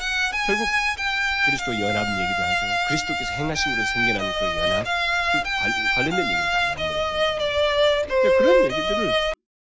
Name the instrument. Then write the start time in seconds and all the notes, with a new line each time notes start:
violin
0.00 F#5
0.32 G#5
0.96 G5
1.58 F5
3.54 G5
4.18 D#5
4.84 F5
5.44 G5
6.11 F5
6.77 D#5
7.39 D5
8.09 C5
8.69 D#5